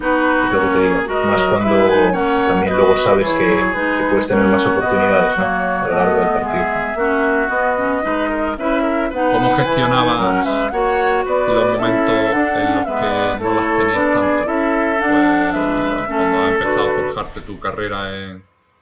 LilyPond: <<
  \new Staff \with { instrumentName = "flute" } { \time 4/4 \tempo 4 = 112 b'4 cis''4 dis''4 e''8 gis''8 | fis''4 dis''4 cis''4 b'4 | cis''4 dis''4 cis''4 dis''4 | e''2 dis''2 |
e''4 fis''4 gis''4 fis''8 e''8 | fis''4 d''4 e''4 fis''4 | e''8 d''8 cis''4 d''4 e''4 | fis''4 e''2 b'4 | }
  \new Staff \with { instrumentName = "oboe" } { \time 4/4 fis'4. gis'8 ais'4 b'4 | cis''4 b'4 gis'2 | fis'1 | gis'4 fis'2 b'8 ais'8 |
b'8 ais'8 b'2 ais'8 b'8 | cis''4 b'4 a'2 | b'4 a'4. gis'8 a'4~ | a'4 b'4 a'2 | }
  \new Staff \with { instrumentName = "clarinet" } { \time 4/4 dis'4 cis'4 fis'4 e'8 dis'8 | cis'4 fis'4 e'4 dis'4 | cis'4 b4 ais4 b4~ | b4 cis'4 b8 cis'8 dis'4 |
e'4 dis'4 e'8 dis'8 cis'4 | fis'2 e'4 d'8 cis'8 | b4 e'4 d'4 e'4 | d'2 cis'4 fis'4 | }
  \new Staff \with { instrumentName = "bassoon" } { \time 4/4 b4 ais4 gis8 fis8 gis4 | ais4 b4 e8 fis8 gis4 | ais4 b4 fis4 a4 | gis4 ais4 b4 gis4 |
cis'4 b4 e4 fis8 gis8 | ais4 b4 cis'4 d'4 | gis4 a4 b4 cis'4 | d'4 gis4 a4 d4 | }
>>